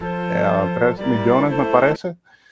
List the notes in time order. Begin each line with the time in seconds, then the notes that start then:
0.00 F3 F4 A4 C5
0.96 G3 A#4 D5
1.02 E4
1.46 A3 A4 C5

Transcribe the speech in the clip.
eh, 3 millones, me parece,